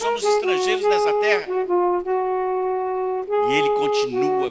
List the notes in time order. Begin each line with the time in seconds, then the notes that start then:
0.00 A#4
0.21 G#4
0.41 F#4
0.80 G#4
1.45 F#4
1.65 F4
2.02 F#4
3.26 G#4
4.08 F#4